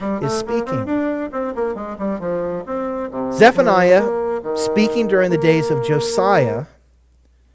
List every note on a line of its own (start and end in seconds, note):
0.00 0.21 G3
0.21 0.43 A3
0.46 0.65 A#3
0.65 0.85 C4
0.85 1.30 D4
1.32 1.54 C4
1.55 1.74 A#3
1.74 1.96 G#3
1.98 2.19 G3
2.19 2.64 F3
2.66 3.10 C4
3.10 3.54 C3
3.54 3.96 F3
3.96 4.41 A#3
4.43 5.28 D#3
5.28 6.60 A#3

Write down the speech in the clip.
is speaking. Zephaniah, speaking during the days of Josiah,